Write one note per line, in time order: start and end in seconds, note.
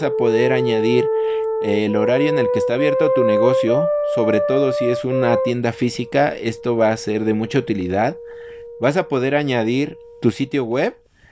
0.00 1.85 A4
1.85 2.75 B4
2.75 3.66 C5
3.66 5.05 D5
5.08 5.54 C5
5.55 11.06 A#4